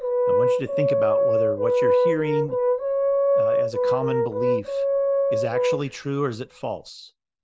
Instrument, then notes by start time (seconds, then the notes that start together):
horn
0.00 B4
0.65 C#5
1.57 B4
2.17 A#4
2.49 B4
2.78 C#5
3.72 B4
4.00 A#4
4.31 B4
4.65 C#5
5.51 B4